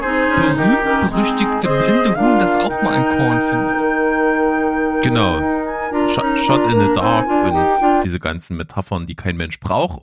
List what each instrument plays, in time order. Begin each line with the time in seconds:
0.00 bassoon C4, clarinet D#4, oboe G#4, flute C5
0.27 bassoon C#4
0.56 bassoon D#4, oboe G4, flute A#4
0.82 bassoon D#3, clarinet C#4
1.09 bassoon G#3, clarinet C4, oboe D#4, flute G#4
1.61 bassoon C4, clarinet G#4, oboe C5, flute D#5
2.14 bassoon D4, clarinet F4, oboe A#4, flute F5
2.67 bassoon D#4, clarinet D#4, flute G5
3.77 bassoon D#3
5.37 bassoon D#4
5.65 flute G#5
5.90 bassoon D4, clarinet F4, flute A#5
6.17 bassoon C#4, clarinet D#4
6.46 bassoon D4, clarinet F4
6.70 bassoon A#3, clarinet D4
6.98 bassoon C4, clarinet D#4, flute G#5
7.26 bassoon D4, clarinet F4
7.50 bassoon D#4, clarinet G4, flute G5
7.79 bassoon D4, clarinet F4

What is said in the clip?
berühmt-berüchtigte blinde Huhn, das auch mal ein Korn findet. Genau. Sh- Shot in the Dark und diese ganzen Metaphern, die kein Mensch braucht.